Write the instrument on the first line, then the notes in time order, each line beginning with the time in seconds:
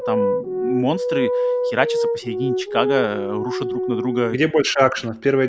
horn
0.00 B4
0.43 F#4
0.88 B4
1.77 A#4
2.23 F#4
2.65 G#4
3.10 F#4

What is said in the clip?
там монстры херачатся посередине Чикаго, рушат друг на друга. Где больше акшена? В первой